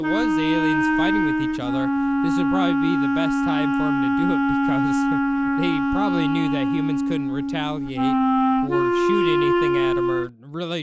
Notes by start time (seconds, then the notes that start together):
0.00 D#4
1.60 C#4
7.93 C4
8.68 F4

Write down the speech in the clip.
was aliens fighting with each other, this would probably be the best time for them to do it because they probably knew that humans couldn't retaliate or shoot anything at them or really